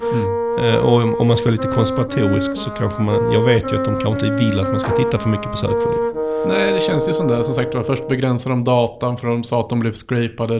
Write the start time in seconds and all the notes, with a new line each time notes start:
0.00 A#3
1.56 C4
2.07 C#4
2.55 G#3
3.08 A#3
3.62 C4
4.09 C#4
4.60 C4
4.87 A#3
5.14 G#3
5.65 A#3
6.12 D#3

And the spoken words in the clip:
Mm. Eh, och om- man ska vara lite konspiratorisk så kanske man, jag vet ju att de kanske inte vill att man ska titta för mycket på sökvolym. Nej, det känns ju som det. Som sagt var, först begränsade de datan för de sa att de blev scrapade.